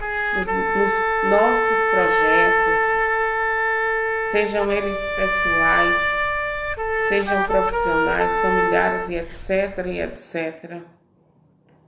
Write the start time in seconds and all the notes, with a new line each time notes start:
0.00 G#4
0.46 A4
4.69 D5
6.76 A4
7.25 G4
7.48 A4
7.71 A#4
8.18 A4